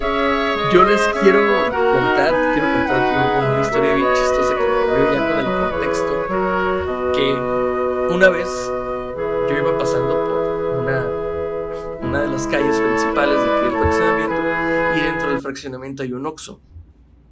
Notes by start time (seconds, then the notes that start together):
0.00 C#4 G#4 C#5 E5
0.54 G#3 D#5
0.85 C5
1.12 C#4 C#5 E5
1.46 B3
1.70 A#3 F#4 A#4 F#5
2.01 D#4
2.26 B3 D#4 B4 G#5
2.57 C#4 E4
2.86 D#4 F#4 F#5
3.12 G#4
3.40 G#3 E5
3.70 A#3 F#4 C#5
3.97 B3 D#5
4.30 B4
4.56 A#3 C#5
4.87 D#5
5.13 G#3 E4 E5
5.41 F#3 F#4 D#5
5.70 E3 G#4 C#5
6.28 F#3 F#4 A#4
6.85 B2 B4 D#5
9.14 E3 G#4 E5
11.98 G#3 E4
12.56 A3 A4 C#5
13.13 G#3 B4 D5
13.69 A3 A4 C#5
14.26 E3 G#4 B4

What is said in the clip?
Yo les quiero contar, quiero contar a ti, una historia bien chistosa que ocurrió ya con el contexto. Que una vez yo iba pasando por una una de las calles principales de aquí del fraccionamiento y dentro del fraccionamiento hay un Oxxo.